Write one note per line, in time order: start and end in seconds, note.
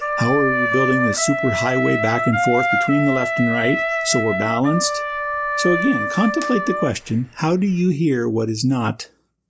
0.00 1.15 D5
1.16 2.32 E5
2.32 2.88 F5
2.88 4.61 E5
4.64 6.94 D5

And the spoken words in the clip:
How are we building the super highway back and forth between the left and right so we're balanced? So again, contemplate the question, how do you hear what is not